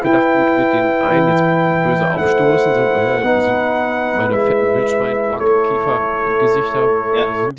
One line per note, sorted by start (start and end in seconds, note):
0.00 3.21 E4
0.00 1.07 E4
0.00 2.16 B4
0.00 2.17 G5
1.07 2.14 E3
2.17 3.22 A3
2.17 3.24 C5
2.17 4.31 F#5
3.22 4.29 B3
3.22 4.31 D#4
3.22 5.37 B4
4.31 5.38 G#3
4.31 7.51 E4
4.31 5.39 E5
5.37 7.51 A3
5.37 7.51 A4
5.37 7.51 C#5